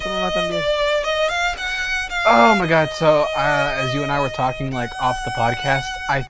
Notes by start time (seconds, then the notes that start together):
0.00 D#5
0.51 D5
1.03 D#5
1.29 F5
1.57 F#5
2.09 F5
2.62 D#5
4.71 F#5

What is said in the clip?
tu mamá también? Oh my god! So, uh, as you and I were talking like off the podcast, I